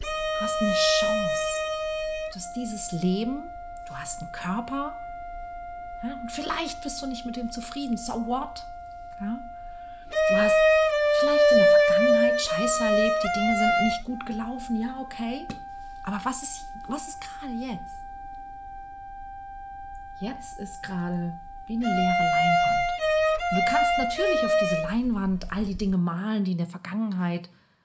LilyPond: \new Staff \with { instrumentName = "violin" } { \time 4/4 \tempo 4 = 77 dis''2. f''4~ | f''1~ | f''1~ | f''4 dis''4 d''2 |
dis''4 f''4 g''2~ | g''1~ | g''1 | f''4. dis''8 f''4 dis''4 | }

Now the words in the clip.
Du hast eine Chance. Du hast dieses Leben, du hast einen Körper. Ja, und vielleicht bist du nicht mit dem zufrieden. So what? Ja? Du hast vielleicht in der Vergangenheit Scheiße erlebt, die Dinge sind nicht gut gelaufen. Ja, okay. Aber was ist, was ist gerade jetzt? Jetzt ist gerade wie eine leere Leinwand. Und du kannst natürlich auf diese Leinwand all die Dinge malen, die in der Vergangenheit